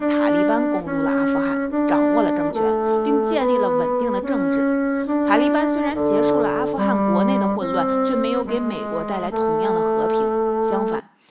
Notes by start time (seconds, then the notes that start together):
0.00 D4
0.85 C#4
1.70 D4
2.53 A3
3.37 B3
4.22 C#4
5.06 D4
5.94 D3
6.76 G3
7.59 C4
8.47 G#3
9.30 A3